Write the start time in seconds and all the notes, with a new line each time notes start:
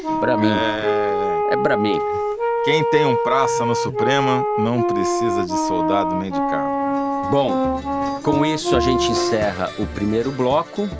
0.00 D#4
0.81 G#4
2.36 A#4
3.90 G#4
4.70 F4
5.45 D#4
6.26 C#4
7.43 C4
7.81 C#4
8.21 D#4
8.60 F4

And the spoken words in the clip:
Para mim. É... é para mim. Quem tem um praça no Supremo não precisa de soldado nem de cabo. Bom, com isso, a gente encerra o primeiro bloco.